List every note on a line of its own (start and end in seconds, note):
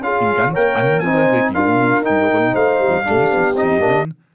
0.00 0.50 C#4
0.00 0.54 F4
0.00 0.50 G#4
0.00 0.52 F5
0.50 1.03 A#3
0.50 1.04 A#4
0.50 1.01 C#5
0.50 0.99 G5
0.99 1.54 C4
0.99 1.54 D#4
0.99 1.52 C5
0.99 1.50 G#5
1.53 2.01 D4
1.53 2.03 F4
1.53 2.52 A#4
1.53 2.04 F5
2.01 2.52 D#4
2.01 3.04 D#4
2.01 2.54 G5
2.52 2.79 A3
2.52 3.03 C5
2.52 3.55 F5
2.79 3.04 G3
3.04 3.30 A3
3.04 3.54 D4
3.04 4.05 G4
3.30 3.54 B3
3.54 3.79 C4
3.54 3.80 D#4
3.54 4.05 D#5
3.79 4.04 A#3
3.79 4.05 D4